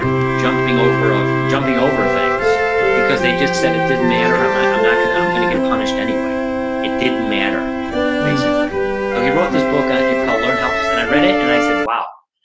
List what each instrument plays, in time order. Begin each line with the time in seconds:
0.00 tuba C3, cello E4, violin G4, trumpet C5
1.60 tuba C4, cello G4, violin C5, trumpet E5
1.99 tuba B3
2.39 tuba A3, cello A4, trumpet F5
2.80 tuba G3
3.17 tuba F3, cello G4, trumpet G5
3.57 tuba E3
3.99 tuba F3, trumpet A5
4.16 cello A4
4.37 tuba G3, cello G4
4.73 tuba A3, cello F4
5.16 tuba F3
5.52 tuba C4, cello E4, trumpet G5
7.90 tuba B3, cello D4, violin D5
8.68 tuba G3, cello G4, violin B4
9.10 trumpet F5
9.49 tuba C4, violin C5, trumpet E5
10.27 tuba C#4, cello A4, violin E5
11.06 tuba D4, violin D5, trumpet F5